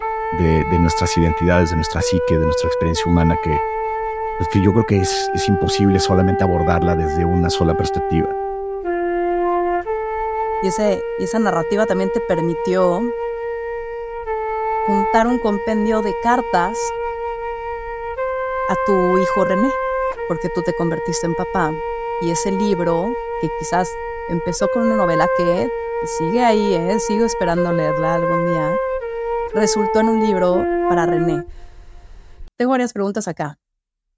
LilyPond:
\new Staff \with { instrumentName = "flute" } { \time 4/4 \tempo 4 = 61 a'2 b'4 a'4~ | a'4 g'2.~ | g'4 f'4 a'4 ais'4~ | ais'2~ ais'8 a'4 ais'8~ |
ais'2~ ais'8 c''4.~ | c''8 ais'2.~ ais'8~ | ais'4 c''4 ais'2 | c''4. ais'8 a'4 f'4 | }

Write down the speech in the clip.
de, de nuestras identidades, de nuestra psique, de nuestra experiencia humana que, pues que yo creo que es, es imposible solamente abordarla desde una sola perspectiva. Y esa narrativa también te permitió juntar un compendio de cartas a tu hijo René, porque tú te convertiste en papá. Y ese libro, que quizás empezó con una novela que sigue ahí, ¿eh? sigo esperando leerla algún día, resultó en un libro para René. Tengo varias preguntas acá.